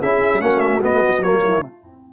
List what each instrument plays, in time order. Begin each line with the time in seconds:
0.00 tuba C#4, trombone E4, horn G#4, trumpet E5
0.40 tuba A#3, trombone C#4, horn F#4, trumpet F#5
0.59 trumpet E5
0.82 trombone B3, tuba B3, trumpet D#5
1.21 tuba F#3, trombone A#3, trumpet C#5
1.43 horn E4